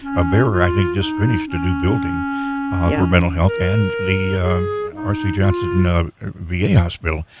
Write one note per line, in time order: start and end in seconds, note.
0.00 0.49 C#4
0.49 0.97 F4
0.97 1.45 D#4
1.45 3.42 C#4
3.44 4.41 A#4
4.41 4.90 G#4
4.92 5.38 D#4
5.38 5.87 F4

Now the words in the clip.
Uh, Avera, I think, just finished a new building uh, yeah. for mental health, and the um, R.C. Johnson uh, VA Hospital